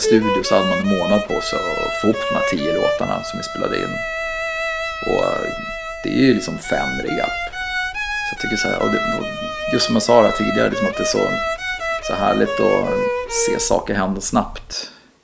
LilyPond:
\new Staff \with { instrumentName = "violin" } { \time 4/4 \tempo 4 = 140 a'8 b'8 cis''4 dis''4 e''4~ | e''4 cis''4 d''4 e''4~ | e''1~ | e''2.~ e''8 fis''8~ |
fis''8 f''4 fis''4 gis''4 fis''8~ | fis''8 e''4 dis''2 e''8~ | e''4 cis''8 dis''8 e''4 fis''8 e''8 | dis''4 cis''4 b'4 ais'4 | }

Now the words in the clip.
studio så hade man en månad på sig att få upp de här tio låtarna som vi spelade in. Och det är ju liksom fem rep. Så jag tycker så här, och det, och just som jag sa det tidigare, liksom att det är så, så härligt att se saker hända snabbt